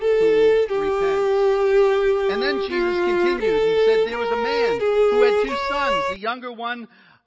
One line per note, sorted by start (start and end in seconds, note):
0.00 0.68 A4
0.68 2.70 G4
2.70 3.38 F4
3.40 4.08 A4
4.11 4.79 A#4
4.79 5.47 G#4
5.47 6.15 C#5